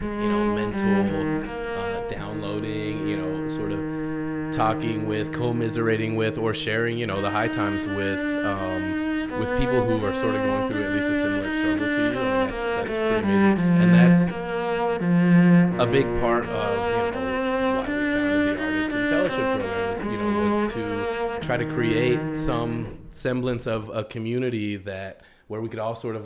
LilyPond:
\new Staff \with { instrumentName = "cello" } { \time 4/4 \tempo 4 = 84 gis4 g8 dis8 ais4 dis4~ | dis1~ | dis2 dis'4 d'4 | dis'4 b4 c'4 d'4 |
dis'8 d'8 c'8 ais8 a8 g8 f4 | ais4 f4 ais,4 ais4 | c'4 d'4 dis'8 d'8 c'8 ais8 | gis4 ais4 dis2 | }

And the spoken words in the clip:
you know mental uh, downloading you know sort of talking with, commiserating with, or sharing, you know, the high times with um, with people who are sort of going through at least a similar struggle to you. I mean, that's that's pretty amazing, and that's a big part of you know why we founded the artist and fellowship program was you know was to try to create some semblance of a community that where we could all sort of